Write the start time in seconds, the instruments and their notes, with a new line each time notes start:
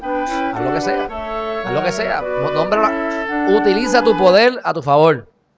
0.00 bassoon B3, clarinet D4, oboe B4, flute G5
0.26 bassoon C#4, clarinet E4
0.53 bassoon D4, clarinet F#4, oboe A4, flute F#5
0.81 clarinet G4, oboe B4
1.08 bassoon A3, clarinet A4, oboe C#5, flute E5
1.62 bassoon F#3, clarinet A#4, flute F#5
1.91 flute E5
2.17 bassoon B3, clarinet F#4, oboe B4, flute D5
2.69 bassoon C#4, clarinet E4, oboe A4, flute E5
3.26 clarinet D4, bassoon D4, flute F#5
3.81 bassoon B3, oboe B4, flute G#5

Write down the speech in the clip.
haz lo que sea. Haz lo que sea. Nómbrala, utiliza tu poder a tu favor.